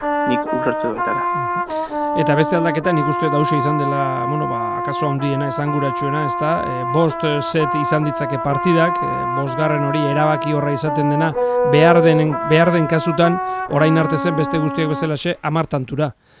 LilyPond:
\new Staff \with { instrumentName = "trombone" } { \time 4/4 \tempo 4 = 127 d'4 dis'4 f'4. dis'8 | d'2 f'2~ | f'2. e'4 | f'2. e'4 |
f'4 e'4 f'2 | e'2. d'4 | b2 e'2 | fis'4 cis'2. | }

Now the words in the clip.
nik ulertze baitara. Eta beste aldaketa nik uste dause izan dela, bueno, ba, akaso handiena, esanguratsuena, ez da, e, bost set izan ditzake partidak, e, bostgarren hori erabaki horra izaten dena, behar, denen, behar den kasutan, orain arte zen beste guztiak bezalaxe, amar tantura.